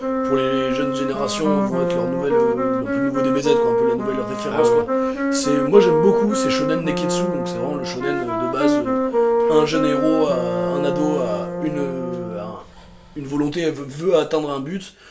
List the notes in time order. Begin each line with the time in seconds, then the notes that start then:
0.00 C4
1.13 G#3
1.42 G3
1.69 F3
2.28 A#3
2.55 C4
2.83 C#4
3.13 C4
3.43 A#3
3.97 G#3
4.56 A#3
4.86 C4
5.14 C#4
5.42 C4
5.71 A#3
6.28 C4
6.82 F3
7.99 F4
8.26 E4
8.58 D4
8.83 C4
9.11 A#3
9.71 C4
10.27 F3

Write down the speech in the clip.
pour les jeunes générations, vont être leur nouvelle... euh, un peu le nouveau DBZ, quoi, un peu la nouvelle référence, Ah ouais. quoi. C'est, moi j'aime beaucoup, c'est Shonen Neketsu, donc c'est vraiment le Shonen euh, de base, euh, un jeune héros, à- un ado a une, une volonté, veut, veut atteindre un but,